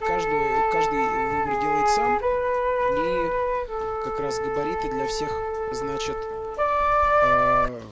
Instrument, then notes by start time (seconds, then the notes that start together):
flute
0.00 A4
1.46 G#4
2.21 B4
3.67 A4
6.57 D5